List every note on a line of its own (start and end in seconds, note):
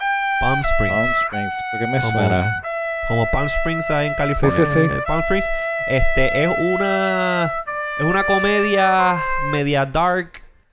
0.00 0.63 G5
0.63 1.28 E5
1.32 2.62 F#5
2.63 4.42 E5
4.42 5.05 D5
5.05 7.66 E5
7.66 8.96 D5
8.98 9.63 C5